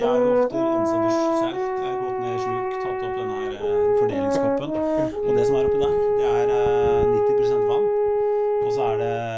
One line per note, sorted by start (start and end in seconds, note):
0.00 0.50 B3
0.50 1.52 E4
1.52 3.57 F#4
3.60 4.10 G#4
4.10 4.61 C#4
4.62 5.12 D#4
5.12 9.22 G#4